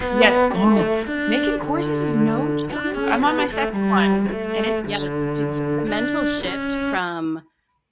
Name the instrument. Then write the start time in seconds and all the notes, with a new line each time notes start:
cello
0.00 B3
0.52 A3
1.06 D4
1.62 D3
2.73 D4
2.94 C#4
3.23 B3
3.51 A3
3.72 G3
4.31 A3
4.86 D3
5.86 D4
6.46 C#4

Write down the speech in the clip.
Yes. Oh, making courses is no joke. I'm on my second one. And it's yes, the mental shift from